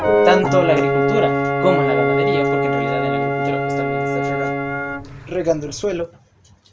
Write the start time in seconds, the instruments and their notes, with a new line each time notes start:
0.00 tuba G#3, trombone D#4, horn C5, trumpet F#5
0.43 tuba C#3, trombone C#4, horn G#4, trumpet F5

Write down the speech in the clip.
tanto la agricultura como en la ganadería, porque en realidad en la agricultura pues también estás regando, regando el suelo.